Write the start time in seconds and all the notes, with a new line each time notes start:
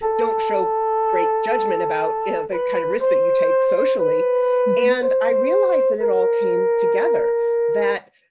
0.00 A4
2.50 B4
3.00 C5
3.99 B4
5.01 C5
5.99 A#4